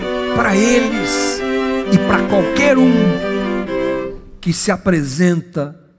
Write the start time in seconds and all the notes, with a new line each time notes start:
0.00 B3 F#4 D5
0.45 A3 C4 C5 G5
0.87 B3 D4 F5
0.95 G4
1.38 C4 E5
1.84 G3 B3 D5
2.06 F4
2.26 A3 C4 E4 C5
2.54 G3
2.74 F3 A4 D5
3.20 G3 B3 G4
3.43 F4
3.66 C3 G3 E4 C5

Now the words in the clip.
para eles e para qualquer um que se apresenta